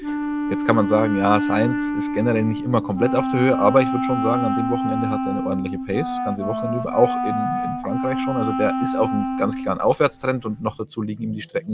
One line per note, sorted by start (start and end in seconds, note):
0.00 2.92 D4
2.92 5.87 C4
5.88 6.36 B3
6.36 6.85 A3
6.87 7.84 B3
7.84 9.80 C4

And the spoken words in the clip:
Jetzt kann man sagen, ja, Sainz ist generell nicht immer komplett auf der Höhe, aber ich würde schon sagen, an dem Wochenende hat er eine ordentliche Pace, ganze Wochenende über, auch in, in Frankreich schon. Also der ist auf einem ganz klaren Aufwärtstrend und noch dazu liegen ihm die Strecken